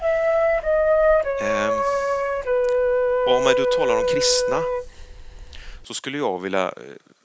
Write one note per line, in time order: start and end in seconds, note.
0.00 0.60 E5
0.63 1.23 D#5
1.23 2.43 C#5
2.45 4.85 B4